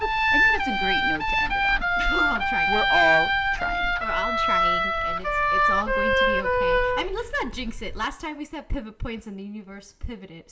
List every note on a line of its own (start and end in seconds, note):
0.00 0.58 A5
0.58 1.18 G5
1.19 1.49 A5
1.49 1.79 G5
1.80 2.39 F5
2.39 3.58 G5
3.58 4.00 F5
4.00 5.20 E5
5.24 5.84 D5
5.86 6.43 C5
6.43 7.03 B4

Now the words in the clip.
we- I think that's a great note to end it on. we're all trying. We're all trying. We're all trying, and it's it's all going to be okay. I mean, let's not jinx it. Last time we set pivot points, and the universe pivoted.